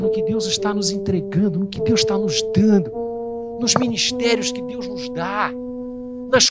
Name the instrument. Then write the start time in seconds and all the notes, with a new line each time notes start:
tuba
0.00 A3
0.56 G3
1.76 A3
2.92 A#3
4.09 B3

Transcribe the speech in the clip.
no que Deus está nos entregando, no que Deus está nos dando, nos ministérios que Deus nos dá, nas